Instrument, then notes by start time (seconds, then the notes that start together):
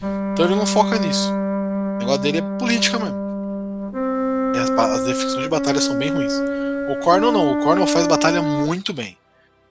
bassoon
0.01 G3
3.92 C4
5.50 C#4
7.09 D4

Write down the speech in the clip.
Então ele não foca nisso. O negócio dele é política mesmo. E as, as descrições de batalha são bem ruins. O Cornel não. O Cornel faz batalha muito bem.